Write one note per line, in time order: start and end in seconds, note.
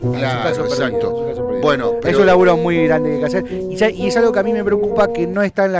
0.01 0.47 B2
0.47 0.92 B3
0.92 1.36 A#3
1.36 1.81 B3
1.81 2.03 A#3
2.05 2.27 G#3
2.27 2.73 A#3
2.74 3.49 B3
3.49 3.95 F#3
3.99 4.43 B3
4.43 4.65 A#3
4.68 4.89 G#3
4.89 5.34 A#3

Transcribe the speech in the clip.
Claro, es un caso perdido, es un caso perdido. Bueno, pero- Es un laburo muy grande que hay que hacer. Y, ya- y es algo que a mí me preocupa que no está en la